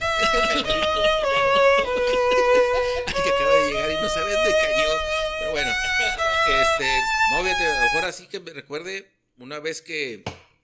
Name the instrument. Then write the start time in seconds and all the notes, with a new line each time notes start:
violin
0.00 E5
0.64 D#5
1.23 C#5
1.84 B4
3.12 C#5
3.71 D#5
5.55 F#5
6.18 E5
6.81 A5
7.43 G#5